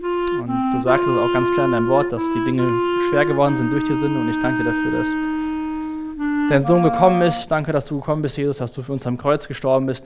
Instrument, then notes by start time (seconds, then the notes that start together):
clarinet
0.00 F4
0.44 C4
0.84 F4
2.13 E4
2.55 F4
3.43 D#4
6.16 D4
6.61 A#3